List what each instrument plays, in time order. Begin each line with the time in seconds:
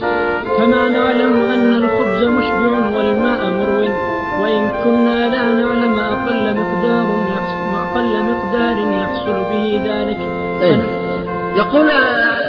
0.00 tuba A#3, trombone D4, horn F4, trumpet A#4
0.44 tuba A3, trombone F4, horn C5, trumpet F5
0.90 tuba A#3, trombone A#4, horn D5
1.14 tuba A3
1.33 tuba G3, trumpet G5
1.76 tuba A3, trombone A4, horn C#5, trumpet E5
2.05 trombone G4
2.26 tuba D4, trombone F4, horn A4, trumpet F5
2.49 tuba C4
2.69 tuba A#3, horn D5, trumpet G5
2.92 tuba C4, trombone E4, horn C5
3.16 tuba D4, trombone F4
3.37 tuba E4, trombone G4
3.59 tuba C4, trombone E4
3.82 trombone F4, tuba F4, trumpet A5
4.06 tuba E4
4.30 tuba D4, horn D5
4.52 tuba C4
4.73 tuba A#3, trumpet G5
5.18 trombone E4, horn C5
5.42 tuba A3
5.63 trombone F4, trumpet F5
6.10 tuba C4, trumpet G5
6.29 trombone E4
6.55 tuba F3, trombone F4, trumpet A5
7.89 tuba F4
8.57 tuba E4
8.79 tuba D4, horn D5
9.06 tuba C4
9.25 tuba A#3, trumpet G5
9.70 tuba C4, trombone E4, horn C5
9.90 trumpet F5
10.14 tuba F3, trombone C4, horn A4
11.25 trombone F4, trumpet C5
11.73 tuba A#3, horn A#4, trumpet C#5